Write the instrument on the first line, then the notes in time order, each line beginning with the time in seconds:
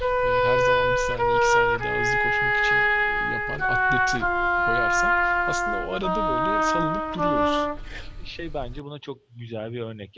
oboe
0.00 B4
1.18 A#4
1.79 G#4
3.58 F#4
4.19 F4
6.01 D#4
7.16 D4